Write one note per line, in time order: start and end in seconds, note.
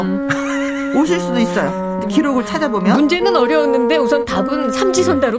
0.00 1.06 C#4
1.06 1.59 F3
1.59 2.10 F#3
2.10 3.18 G#3
3.19 4.26 A#3
4.28 5.32 C4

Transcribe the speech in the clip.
음. 오실 수도 있어요. 기록을 찾아보면 문제는 어려웠는데 우선 답은 삼지선다로